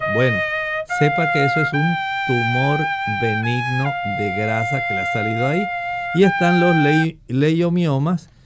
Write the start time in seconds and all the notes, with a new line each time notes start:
0.00 D#5
0.89 F5
1.72 G5
3.43 G#5
3.85 F5
6.21 G5